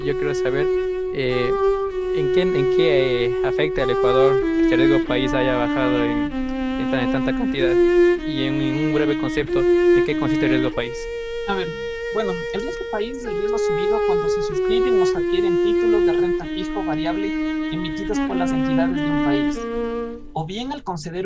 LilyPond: \new Staff \with { instrumentName = "viola" } { \time 4/4 \tempo 4 = 95 fis'2 g'4 fis'4~ | fis'2 g'4 e'4 | d'2 c'2 | f'4 dis'2 f'4 |
dis'4 ais'2.~ | ais'4 gis'2 fis'4 | f'2 dis'2~ | dis'8. cis'16 c'4 d'4 ais4 | }